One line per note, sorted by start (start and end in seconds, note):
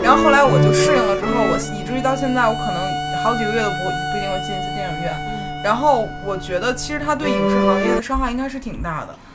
0.00 0.45 A3
0.00 0.41 E4
0.00 7.21 A4
0.00 0.40 C#5
0.41 0.82 D3
0.41 1.23 F#4
0.41 1.21 D5
0.82 1.22 F#3
1.23 1.63 A3
1.23 1.62 C#4
1.23 1.63 E5
1.62 7.21 D3
1.62 7.61 D4
1.62 7.23 F#5
7.21 7.99 G3
7.21 7.80 B4
7.21 7.99 D5
7.61 7.81 G4
7.80 7.99 F4
7.80 7.99 A4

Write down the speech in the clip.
然后后来我就适应了之后，我以至于到现在，我可能好几个月都不会不一定会进一次电影院。嗯，然后我觉得其实它对影视行业的伤害应该是挺大的。